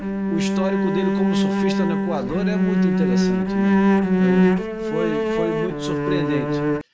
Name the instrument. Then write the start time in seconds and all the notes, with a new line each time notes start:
cello
0.00 G3
2.33 F#3
3.46 G3
4.02 F#3
4.57 A3
5.69 D3